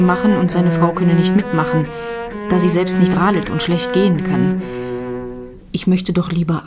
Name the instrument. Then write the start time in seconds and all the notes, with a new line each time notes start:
cello
0.00 B3
0.51 E3
0.94 F#3
1.41 B3
1.85 A#3
2.31 G#3
2.76 F#3
3.23 G#3
3.48 A#3
3.68 B3
4.17 F#3
4.61 B2